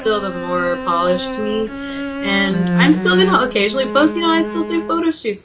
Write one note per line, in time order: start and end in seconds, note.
0.00 1.67 C4
1.67 2.51 C#4
2.51 2.92 F3
2.95 3.36 F#3
3.36 5.02 G#3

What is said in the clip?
still the more polished me. Right. And I'm still gonna occasionally post. You know, I still do photo shoots.